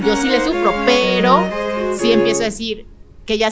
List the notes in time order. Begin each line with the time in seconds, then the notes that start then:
0.00 A#3 C#4 A#4 F#5
0.25 D#4 C5
0.47 G#3 F4 C#5 F5
0.75 C#4
1.00 F#3 A#4 D#5
1.22 A#4
1.49 G#3 G#4 C5
1.76 F#4
1.97 C#3 F4 G#4 C#5